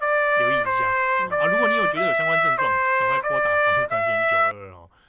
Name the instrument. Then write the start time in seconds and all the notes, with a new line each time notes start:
trumpet
0.00 D5
0.65 C5
1.30 D5
1.96 E5
2.57 C5
3.23 D5
3.90 E5